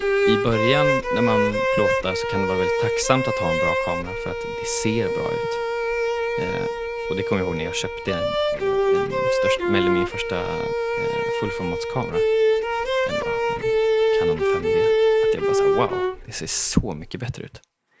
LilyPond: \new Staff \with { instrumentName = "violin" } { \time 4/4 \tempo 4 = 119 g'4 c''4 b'4 c''4 | ais'2 c''2 | ais'1~ | ais'1 |
d''4 g'4 c''4 f'4 | ais'1 | a'4 ais'8 c''8 d''16 ais'8. a'4~ | a'8 g'8 a'4. g'4 fis'8 | }